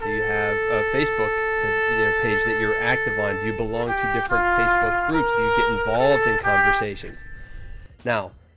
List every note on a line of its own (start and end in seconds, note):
0.00 3.86 A4
3.86 4.29 G4
4.29 5.12 F4
5.12 5.98 A#4
5.99 6.42 A4
6.43 6.86 G4